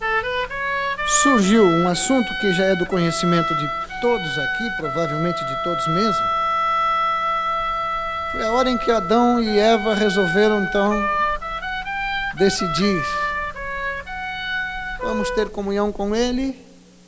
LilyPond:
\new Staff \with { instrumentName = "oboe" } { \time 4/4 \tempo 4 = 124 a'8 b'8 cis''4 d''4 e''4 | fis''2 e''2 | fis''2 e''2~ | e''1~ |
e''2.~ e''8 fis''8~ | fis''2~ fis''8 d''4 e''8 | fis''8 g''4 fis''8 e''8 d''4. | cis''4 fis''2 b'4 | }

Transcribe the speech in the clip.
surgiu um assunto que já é do conhecimento de todos aqui, provavelmente de todos mesmo. Foi a hora em que Adão e Eva resolveram então decidir: vamos ter comunhão com Ele